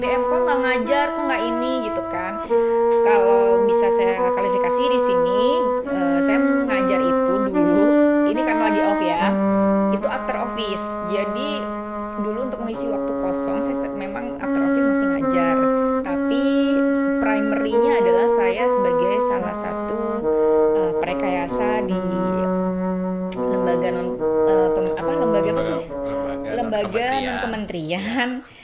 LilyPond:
\new Staff \with { instrumentName = "bassoon" } { \time 4/4 \tempo 4 = 72 b4 e'2 ais4~ | ais4 b2 cis'4 | c'4 d'4 dis'4 g4 | gis2.~ gis16 cis8.~ |
cis4~ cis16 cis'4 c'4 cis'8.~ | cis'4~ cis'16 ais4 b4 gis8.~ | gis16 dis4 cis8 b,8 fis4.~ fis16 | b,4 dis4 e4 cis4 | }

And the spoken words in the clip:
DM kok nggak ngajar kok nggak ini gitu kan kalau bisa saya klarifikasi di sini, eh, saya mengajar itu dulu. Ini karena lagi off ya. Itu after office. Jadi dulu untuk mengisi waktu kosong, saya memang after office masih ngajar. Tapi primary-nya adalah saya sebagai salah satu eh, perekayasa di lembaga non eh, pem- apa lembaga, apa Lembaga- sih? lembaga lembaga non kementerian